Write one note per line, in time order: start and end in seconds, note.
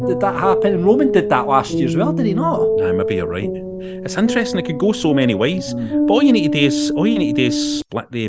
0.00 0.41 B3
0.41 0.82 A3
0.82 1.67 G#3
1.69 2.54 E3
2.54 3.39 A3
3.40 4.24 F#3
4.24 5.07 B3
5.07 5.90 C#4
5.90 7.80 D4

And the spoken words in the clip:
Did that happen? And Roman did that last year as well, did he not? Nah, maybe you're right. It's interesting. It could go so many ways. Mm-hmm. But all you need to do is all you need to do is split the